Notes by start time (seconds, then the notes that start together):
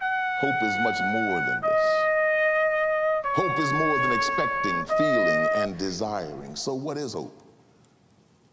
0.00 F#5
1.62 D#5
3.23 C#5
4.89 D#5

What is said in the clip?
hope is much more than this. Hope is more than expecting, feeling, and desiring. So, what is hope?